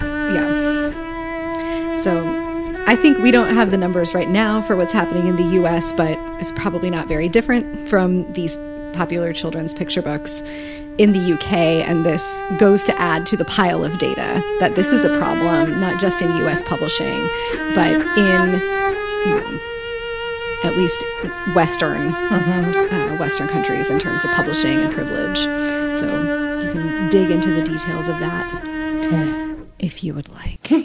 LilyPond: \new Staff \with { instrumentName = "cello" } { \time 4/4 \tempo 4 = 65 d'4 e'2 fis'4 | e'1 | d'1 | g'2. gis'4 |
d'8 e'8 f'4 ais'4 dis'8 f'8 | g'8 gis'8 ais'2 f'4~ | f'8 g'16 gis'16 g'4 f'8 dis'8 d'4~ | d'4 dis'4 f'4 dis'4 | }